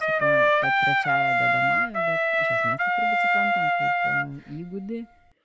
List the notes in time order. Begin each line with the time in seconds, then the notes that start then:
0.00 D#5
0.20 D5
0.63 G5
1.04 F5
1.94 E5
2.78 F5